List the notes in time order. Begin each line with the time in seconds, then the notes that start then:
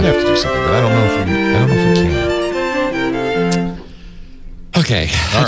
0.00 D4 F4 A4 D5
0.23 B4
0.41 C4 G4 C5 E5
0.63 A#3
0.83 A3 C4 F5
1.02 D4
1.26 G3 E4 A#4 G5
1.66 F3 F4 A4 A5
2.09 A#3 D5 G5
2.28 A5
2.41 A#5
2.52 C4 C5 A5
2.72 D4
2.91 C3 E4 A#4 G5
3.12 A4 F5
3.23 D#4
3.31 F3 C4